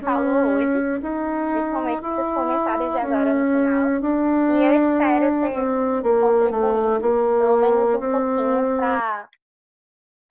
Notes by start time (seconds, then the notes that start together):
0.00 C#4
1.02 D#4
2.01 E4
3.01 C#4
4.01 D4
5.53 C4
6.03 A#3
6.50 A3
7.01 A#3
7.99 C4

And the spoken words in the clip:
falou hoje, principalmente os comentários de agora no final. E eu espero ter contribuído, pelo menos um pouquinho, para